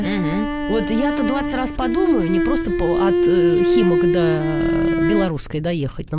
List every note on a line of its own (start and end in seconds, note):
0.00 1.76 D4
1.81 2.68 E4
2.68 4.40 F4
4.40 5.28 E4